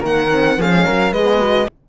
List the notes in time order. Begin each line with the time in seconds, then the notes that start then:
0.00 D#3 A#3 A#4 F#5
0.31 C4
0.57 F3 C#4 G#4 F5
0.84 F#3 A#4
1.11 G#3 G#4 B4 D#5
1.39 F#4